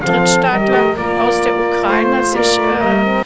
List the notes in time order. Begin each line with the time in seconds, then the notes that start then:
0.00 F3 C4 A4 F5
0.49 G3 G4 A#4 D#5
0.74 A3
0.96 A#3 F4 D5
1.87 A3 C5
2.35 A#3 A#4 D5
2.57 A3
2.79 G3 A#3 D#5
3.03 C4